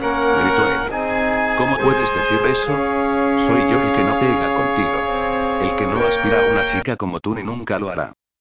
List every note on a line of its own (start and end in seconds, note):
0.00 0.89 A#3
0.00 0.88 C#4
0.00 0.89 A#4
0.00 0.89 F#5
0.89 1.77 C4
0.89 1.78 D#4
0.89 1.78 G#4
0.89 2.65 G#5
1.78 2.68 G#3
1.78 5.97 G#4
1.78 2.66 C5
2.65 5.06 C#4
2.65 6.83 C#5
2.65 5.94 F5
5.06 5.94 C4
5.94 6.83 A#3
5.94 6.83 A#4
5.94 6.83 G5